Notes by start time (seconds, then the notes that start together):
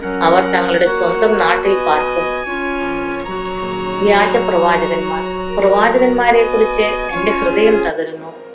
0.00 F#3 C#4 A#4 F#5
0.84 A#3 F#4 C#5
1.63 B3 D#5 G#5
2.44 C#4 F4 C#5
3.24 F#3 F#4 A#5
5.48 A#4
6.30 B3 D#5 G#5
7.10 C#4 F4 C#5
7.48 G#4